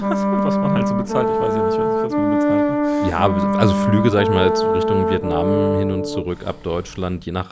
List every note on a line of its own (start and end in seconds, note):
0.00 1.03 G3
1.08 2.08 A3
2.08 3.12 D4
3.16 4.15 G3
4.15 5.19 A3
5.21 6.24 D3